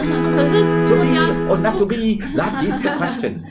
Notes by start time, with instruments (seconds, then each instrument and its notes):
0.00 cello E3, viola B3, violin E4 G#4